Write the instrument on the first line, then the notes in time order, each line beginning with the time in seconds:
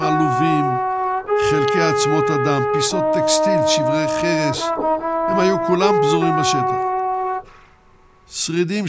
trombone
0.00 F#4
1.27 G#4
2.91 D#4
4.57 E4
4.81 D#4
4.99 E4
5.79 G#4
6.20 F#4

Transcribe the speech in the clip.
עלובים, חלקי עצמות אדם, פיסות טקסטיל, שברי חרס, הם היו כולם פזורים בשטח. שרידים